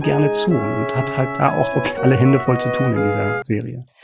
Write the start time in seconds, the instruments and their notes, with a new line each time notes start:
0.00 tuba G#3, trombone D#4, horn G#4, trumpet G#5
0.48 tuba C#4, trombone C#4, trumpet E5
0.98 tuba C#3
1.43 tuba C#4, trombone E4, horn C#5, trumpet G#5
1.71 tuba B3
1.95 tuba A#3, trombone F#4, trumpet F#5
2.24 trumpet E5
2.46 tuba B3, horn B4, trumpet D#5
2.93 tuba G#3, trombone G#4, trumpet F5